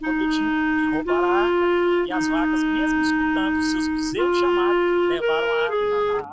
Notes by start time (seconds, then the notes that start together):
0.00 D#4
1.04 F4
2.08 D#4
4.16 F4
5.19 A#4
5.68 G#4